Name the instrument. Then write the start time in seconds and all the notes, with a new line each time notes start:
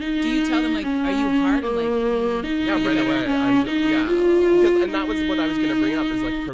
viola
0.00 D#4
0.83 C#4
1.62 A#3
2.43 D#4
3.25 C#4
3.65 D#4
4.07 F4
4.87 D#4